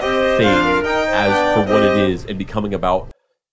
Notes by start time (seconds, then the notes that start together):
0.00 C4 G4 C5 D#5
0.41 D4 F4 F5
0.64 A#4
0.83 D#4 G5
1.07 C5
1.24 B3 D4 D5
1.66 C4 G4 C5 D#5